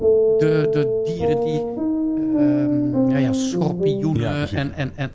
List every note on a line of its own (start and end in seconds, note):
0.00 1.18 A3
1.20 1.76 A#3
1.76 2.33 D#4
2.33 2.92 D4
2.93 3.52 C4
3.52 3.79 F3
3.79 4.08 G3